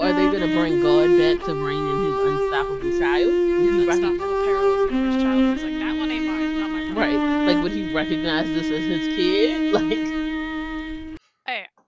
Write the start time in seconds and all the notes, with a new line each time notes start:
0.00 D4
0.36 D#4
0.68 F4
1.41 G4
2.81 F4
4.19 G4
4.90 C4
5.56 D#4
6.96 D4
7.66 D#4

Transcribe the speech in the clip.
are they gonna bring God back to reign in his unstoppable child? Would His he recognize unstoppable parallel universe child. that He's like, that one ain't mine, not my problem. right? Like would he recognize this as his kid? Like Hey,